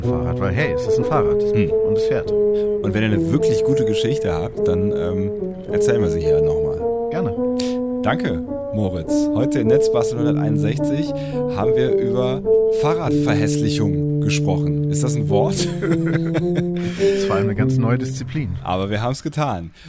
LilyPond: \new Staff \with { instrumentName = "tuba" } { \time 4/4 \tempo 4 = 106 b,4 b8 a16 b16 gis4 a4 | gis4 fis8 e8 a2 | gis4. fis8 gis4 a4 | ais4 b2 cis'4 |
d'4 a4 d4 d'8 cis'8 | b8 a8 g4 a4 d4~ | d2. g8 f8 | e4 f4 g4 c4 | }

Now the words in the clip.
ein Fahrrad, weil hey, es ist ein Fahrrad Hm. und es fährt. Und wenn ihr eine wirklich gute Geschichte habt, dann ähm, erzählen wir sie hier nochmal. Gerne. Danke, Moritz. Heute in Netzbastel 161 haben wir über Fahrradverhässlichung gesprochen. Ist das ein Wort? Das ist vor allem eine ganz neue Disziplin. Aber wir haben es getan.